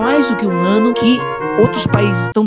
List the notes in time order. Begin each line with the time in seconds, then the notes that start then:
0.00 A#3 C#4 F4 A#4
0.45 C4 C5
0.72 A3
0.91 A#3 C#5
1.13 C#3 A#4
1.19 F4
1.39 D#3 F#4 C5
1.62 F3 F4 A4
1.73 D#4
1.86 A#2 C#4 F4 A#4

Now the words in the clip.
mais do que um ano que outros países estão